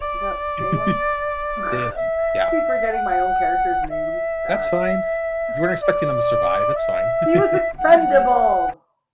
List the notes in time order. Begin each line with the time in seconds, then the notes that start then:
0.00 D5
1.95 E5
2.89 F#5
3.89 E5
5.81 D5
6.75 E5
7.75 F#5